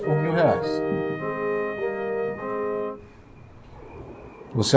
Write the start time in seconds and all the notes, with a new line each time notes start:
0.00 G3 A#3 A#4 D#5
0.30 F3 G#4 C#5
0.60 D#3 G4 D#5
1.18 G#3 C4 G#4
1.76 G3 A#3 A#4
2.34 G#3 C4 G#4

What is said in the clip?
por mil reais. Você